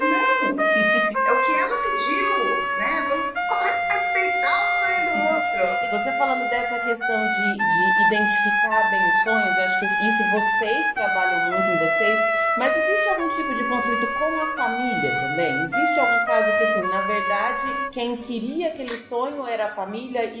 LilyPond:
\new Staff \with { instrumentName = "trumpet" } { \time 4/4 \tempo 4 = 107 c''4 dis''4 c''4 cis''4~ | cis''2 f''2~ | f''1~ | f''8 fis''4 a''4 gis''4 a''8~ |
a''8 fis''4 gis''4 a''8 gis''8 fis''8~ | fis''8 e''2 dis''4 cis''8~ | cis''2 fis''2 | f''4 dis''4 cis''2 | }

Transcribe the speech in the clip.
Não! É o que ela pediu, né? Vamos respeitar o sonho do outro. Você falando dessa questão de, de identificar bem os sonhos, eu acho que isso vocês trabalham muito em vocês, mas existe algum tipo de conflito com a família também? Existe algum caso que, assim, na verdade, quem queria aquele sonho era a família e